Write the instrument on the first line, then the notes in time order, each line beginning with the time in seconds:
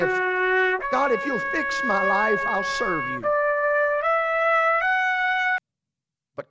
trumpet
0.00 F#4
0.81 C#5
3.23 D5
4.02 E5
4.81 F#5